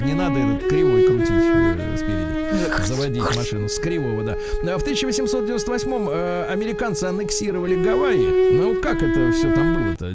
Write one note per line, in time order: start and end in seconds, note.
0.00 0.59 C#4
0.60 1.18 F#4
1.18 1.76 E4
1.77 2.93 D#4
2.93 7.64 G#4
7.64 8.82 F#4
8.85 9.96 E4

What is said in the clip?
не надо этот кривой крутить э, спереди, заводить машину с кривого, да. А В 1898-м э, американцы аннексировали Гавайи. Ну, как это все там было-то?